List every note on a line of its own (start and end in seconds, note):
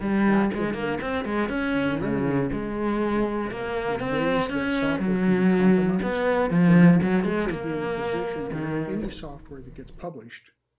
0.00 0.50 G3
0.53 0.73 G#3
0.73 0.98 A#3
1.00 1.24 C4
1.24 1.48 G#3
1.48 1.98 C#4
2.00 2.50 C#3
2.52 3.50 G#3
3.50 3.99 A#3
3.99 4.49 C4
4.49 4.99 C#4
4.99 5.99 F#3
6.02 6.50 B3
6.50 7.00 F3
7.02 7.23 F#3
7.23 7.48 G#3
7.50 8.50 A#3
8.52 9.02 D#3